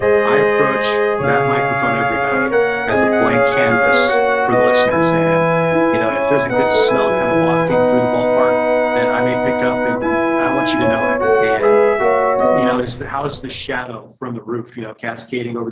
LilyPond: <<
  \new Staff \with { instrumentName = "trumpet" } { \time 4/4 \tempo 4 = 150 dis''2. f''4~ | f''2~ f''16 fis''4 gis''8 fis''16~ | fis''16 f''8 fis''8 f''4 fis''4 dis''8.~ | dis''16 gis''2.~ gis''8.~ |
gis''16 fis''4 gis''2 fis''8.~ | fis''1~ | fis''4 gis''2. | fis''4 e''2 dis''4 | }
  \new Staff \with { instrumentName = "horn" } { \time 4/4 c''2. cis''4~ | cis''2.~ cis''16 dis''8.~ | dis''16 cis''2. b'8.~ | b'2.~ b'16 cis''8.~ |
cis''16 b'2.~ b'8.~ | b'1~ | b'2. cis''4~ | cis''4 b'4 cis''4. b'8 | }
  \new Staff \with { instrumentName = "trombone" } { \time 4/4 gis'1~ | gis'2~ gis'16 ais'4 gis'8.~ | gis'2~ gis'16 fis'4.~ fis'16~ | fis'16 e'2.~ e'8.~ |
e'16 dis'4 e'2 dis'8.~ | dis'1~ | dis'4 e'2. | fis'4 gis'4 fis'2 | }
  \new Staff \with { instrumentName = "tuba" } { \time 4/4 gis2. cis4~ | cis4~ cis16 cis'8 c'8 ais4 c'8.~ | c'16 cis'4. b8 ais4 b8.~ | b16 e2 e'4 cis'8.~ |
cis'16 b8 a8 gis8 fis8 e4 b8.~ | b1~ | b4 e'4 dis'4 cis'8 b8 | a4 gis4 ais4 b4 | }
>>